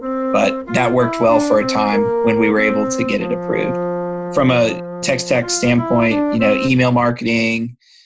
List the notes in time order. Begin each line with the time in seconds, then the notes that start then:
0.00 C4
0.66 F4
0.97 E4
1.28 D4
1.58 C4
1.90 A#3
2.55 C4
3.18 F3
5.41 F4
5.77 E4
6.09 D4
6.38 C4